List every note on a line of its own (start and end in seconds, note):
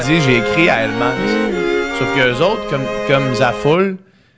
0.00 0.38 A#3
0.00 0.75 G#4
0.00 0.78 C5
0.00 0.76 F5
0.38 0.76 G#3
0.75 1.13 A#3
0.75 1.12 C#4
0.75 1.53 A#4
0.75 1.51 F#5
1.13 1.50 C4
1.13 1.47 D#4
1.47 2.27 C#4
1.47 1.85 F4
1.47 2.26 F5
1.53 1.90 G#4
1.89 2.26 G4
1.89 2.27 A#4
2.27 3.75 G#3
2.27 3.75 G#4
2.27 3.75 C5
2.27 3.75 D#5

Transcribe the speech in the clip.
dit, j'ai écrit à Hellmans. Mm. Sauf que les autres, comme, comme Zafoul,